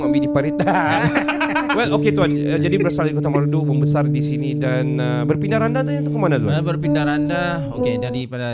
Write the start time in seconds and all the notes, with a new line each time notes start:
0.00 D4
1.84 D3
6.83 D4
7.28 C#4
7.77 B3